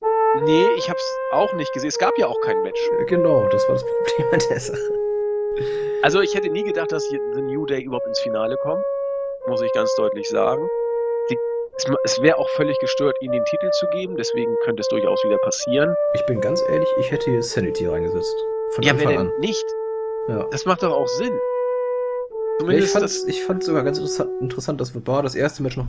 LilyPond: \new Staff \with { instrumentName = "horn" } { \time 4/4 \tempo 4 = 78 a'8 ais'8 c''4. ais'8 a'8 ais'8 | c''4 ais'4 gis'2~ | gis'2~ gis'16 cis''4.~ cis''16~ | cis''16 c''4 ais'2 c''8.~ |
c''4~ c''16 d''4 ais'4 c''8.~ | c''16 d''4 c''4 ais'8 a'4~ a'16~ | a'2. b'4~ | b'4 a'8 g'8 fis'2 | }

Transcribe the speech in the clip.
nee, ich hab's auch nicht gesehen. Es gab ja auch kein Match. Äh, genau, das war das Problem an der Sache. Also ich hätte nie gedacht, dass The New Day überhaupt ins Finale kommt, muss ich ganz deutlich sagen. Die, es, es wäre auch völlig gestört, ihnen den Titel zu geben, deswegen könnte es durchaus wieder passieren. Ich bin ganz ehrlich, ich hätte hier Sanity reingesetzt. Von ja, Anfang wer denn an. nicht? Ja. Das macht doch auch Sinn. Zumindest ich fand es sogar ganz interessant, interessant, dass wir Bar das erste Match noch